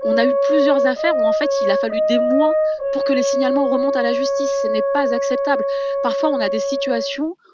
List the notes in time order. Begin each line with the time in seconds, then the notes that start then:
0.00 C#5
0.95 D#5
1.40 C#5
1.89 D#5
2.78 C#5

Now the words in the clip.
On a eu plusieurs affaires où en fait il a fallu des mois pour que les signalements remontent à la justice. Ce n'est pas acceptable. Parfois on a des situations